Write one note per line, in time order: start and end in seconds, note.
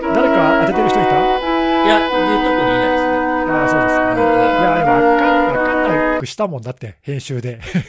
0.00 0.69 C#4
0.00 0.69 E4
0.00 0.70 A#4
0.00 0.70 E5
0.69 1.38 D#4
0.69 1.39 F#4
0.69 3.46 B4
0.69 1.39 F#5
1.40 2.09 E4
1.40 2.08 G#5
2.08 4.15 B3
2.08 4.82 D#4
2.08 3.46 F#5
3.47 4.15 F#4
3.47 4.15 D#5
4.15 4.49 A#3
4.15 4.84 B4
4.15 5.52 F5
4.52 4.84 G#3
4.82 5.18 A#3
4.82 5.51 D4
4.82 5.53 A#4
5.20 6.20 B3
5.52 6.20 D#4
5.52 5.87 F#4
5.52 6.20 D#5
5.88 6.20 G#4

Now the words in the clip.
誰か当ててる人いた？いや、で、特にいないですね。ああ、そうですか。はい。はいい。や、あれわかん、わかんなくしたもんだって、編集で。